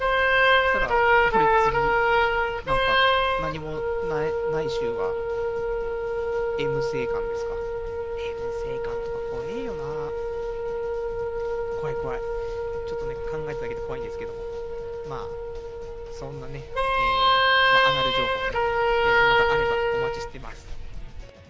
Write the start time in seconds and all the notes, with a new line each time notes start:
0.00 C5
0.89 A#4
1.31 A4
1.72 A#4
2.66 C5
3.54 A#4
16.75 C5
18.53 A#4